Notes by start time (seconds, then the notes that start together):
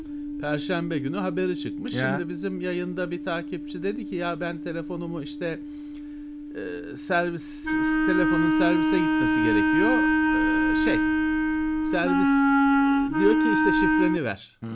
0.00 D4
7.64 D#4
12.02 C#4
13.10 D#4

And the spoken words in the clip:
Perşembe günü haberi çıkmış. Ya. Şimdi bizim yayında bir takipçi dedi ki ya ben telefonumu işte e, servis telefonun servise gitmesi gerekiyor. E, şey servis diyor ki işte şifreni ver.